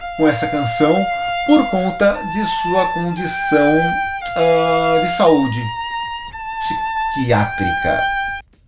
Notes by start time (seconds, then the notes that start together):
0.00 F5
2.14 A5
3.16 G5
4.21 F5
5.26 A#5
6.32 A5
7.36 G5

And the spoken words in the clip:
com essa canção por conta de sua condição uh, de saúde psiquiátrica. Não